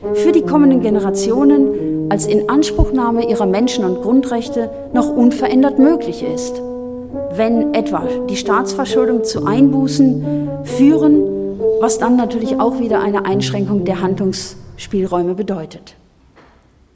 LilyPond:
\new Staff \with { instrumentName = "tuba" } { \time 4/4 \tempo 4 = 135 gis4 f4 g4 gis4 | dis4 gis2 ais4 | b2 cis'4 d'4 | gis4 ais4 b2 |
cis'4 d'4 b4 g4 | a4 d2 d'8 cis'8 | b8 a8 g4 a4 b4 | c'4 g4 c4 f4 | }